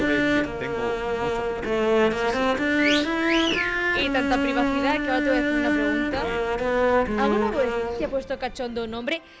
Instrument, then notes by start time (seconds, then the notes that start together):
cello
0.00 D4
0.44 A#3
1.64 A3
2.11 A#3
2.33 C4
2.58 D4
3.04 E4
3.54 F4
4.02 C#4
4.94 D4
6.15 A#3
6.59 B3
7.07 G#3
7.53 A#3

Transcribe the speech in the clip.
hombre que tengo mucha privacidad. Sí, sí. Y tanta privacidad que ahora te voy a hacer una pregunta. Sí. ¿Alguna vez te ha puesto cachondo un hombre?